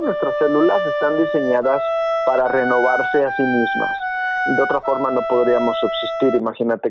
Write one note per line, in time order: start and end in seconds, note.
0.00 1.60 D5
1.61 2.41 E5
2.42 3.22 F#5
3.24 3.99 G5
3.99 4.79 F#5
4.82 6.40 E5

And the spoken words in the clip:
nuestras células están diseñadas para renovarse a sí mismas. De otra forma no podríamos subsistir, imagínate